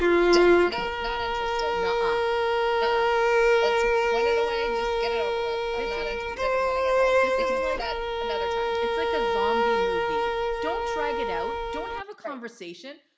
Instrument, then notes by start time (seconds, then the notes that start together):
violin
0.00 F4
0.71 A#4
6.36 C5
7.80 A#4